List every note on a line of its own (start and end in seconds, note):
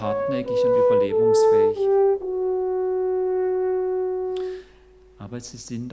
0.00 0.44 C#5
0.44 1.09 B4
1.09 1.75 A4
1.75 2.19 G4
2.20 4.63 F#4